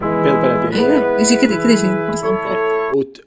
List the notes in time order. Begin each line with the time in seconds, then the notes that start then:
0.00 E3 G#3 B3 E4
0.70 G#3 B3 E4 B4
1.47 E3 E4 G#4
2.22 A3 A4 C#5